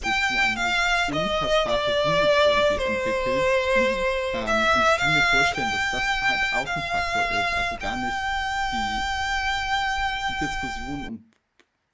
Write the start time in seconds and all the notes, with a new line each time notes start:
0.03 G5
0.56 F5
1.12 D#5
1.68 D5
2.78 C5
4.46 E5
4.98 F5
5.54 G5
6.65 F5
7.80 G5